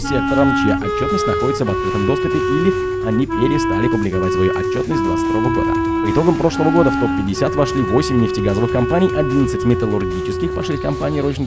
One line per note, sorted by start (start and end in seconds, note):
0.02 0.81 C#4
0.81 1.62 G#4
1.62 3.24 F#4
3.26 4.07 E4
4.08 4.86 F#4
4.86 6.48 E4
6.48 7.29 C#4
7.31 11.34 F#4